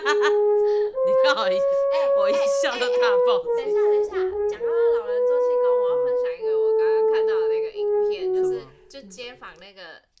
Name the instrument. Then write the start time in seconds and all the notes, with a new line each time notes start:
horn
0.00 G#4
0.93 C5
1.36 C#5
2.75 B4
3.45 A#4
3.62 G#4
4.11 F#4
4.31 G#4
4.60 A#4
5.04 B4
6.39 A4
7.74 G#4
8.18 F#4